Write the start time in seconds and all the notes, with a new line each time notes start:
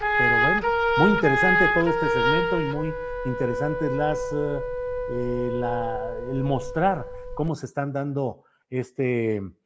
0.00 G#4
0.62 A#4
1.22 G#4
1.85 A#4
2.74 B4